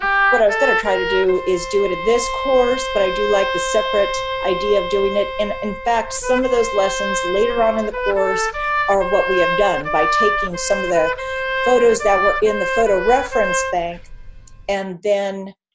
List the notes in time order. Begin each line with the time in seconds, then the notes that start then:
0.00 G4
0.47 A4
0.83 A#4
1.27 C5
6.21 B4
6.41 C5
7.92 B4
8.15 A4
8.53 D5
9.00 C5
9.84 D5
10.53 C5
10.94 B4
11.17 C5
11.99 D5
12.45 C5
12.85 B4
13.31 C5